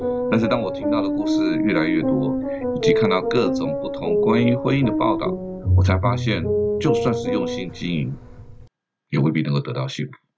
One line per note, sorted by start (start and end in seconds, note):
0.00 0.40 B3
0.41 0.81 C#4
0.81 1.19 D4
1.19 1.99 D#4
2.02 2.42 C4
2.42 2.61 C#4
2.61 2.80 B3
2.80 3.20 A3
3.22 3.42 A#3
3.42 3.62 C4
3.62 4.03 C#4
4.04 4.40 G#3
4.40 4.80 C#4
4.82 5.00 D#4
5.00 5.21 E4
5.23 5.64 F#3
5.64 6.03 F#2
6.03 6.43 B2
6.43 6.83 G#3
6.85 7.24 A#3
7.24 7.64 B3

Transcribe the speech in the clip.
但是，当我听到的故事越来越多，以及看到各种不同关于婚姻的报道，我才发现，就算是用心经营，也未必能够得到幸福。